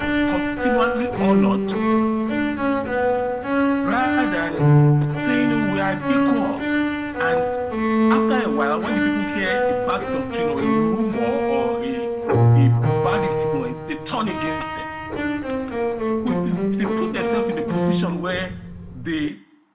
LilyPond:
\new Staff \with { instrumentName = "double bass" } { \time 4/4 \tempo 4 = 105 d'4 b4 g4 a4 | d'8 cis'8 b4 cis'4 d'4 | d4 d'4. cis'4 d'8~ | d'8 b4 a2 d'8~ |
d'8 b4 c'8 ais8 a4 ais8~ | ais4. ais,4 dis4.~ | dis4 dis'4. d'8 c'8 ais8 | a8 f8 g8 a8 ais4 f4 | }